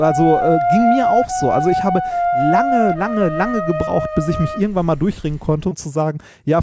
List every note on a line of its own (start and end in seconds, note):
0.00 0.41 F#5
0.41 1.26 F5
1.26 2.10 F#5
2.10 2.95 F5
2.95 4.64 D#5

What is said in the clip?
Also äh, ging mir auch so. Also ich habe lange, lange, lange gebraucht, bis ich mich irgendwann mal durchringen konnte, um zu sagen, ja,